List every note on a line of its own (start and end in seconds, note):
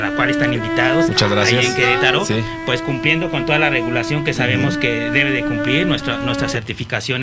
0.00 0.55 D4
0.58 1.08 E4
1.08 2.17 F#4
2.17 4.35 E4
4.36 5.99 D4
5.99 6.54 C#4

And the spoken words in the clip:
la cual están invitados Muchas gracias. ahí en Querétaro Sí. pues cumpliendo con toda la regulación que sabemos que debe de cumplir nuestra nuestra certificación